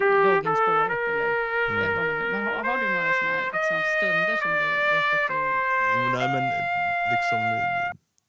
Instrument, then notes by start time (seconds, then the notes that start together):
trumpet
0.00 G4
0.45 A4
0.88 A#4
2.63 C5
3.53 D#5
4.40 D5
5.29 C5
6.19 F5